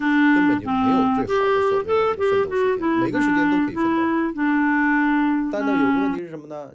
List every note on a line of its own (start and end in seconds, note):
0.00 0.60 D4
0.64 1.25 C4
1.26 1.85 G4
1.85 2.16 A4
2.17 2.47 G4
2.47 2.78 F#4
2.78 3.08 E4
3.10 3.71 D4
3.71 4.33 E4
4.33 5.55 D4
5.55 6.17 C#4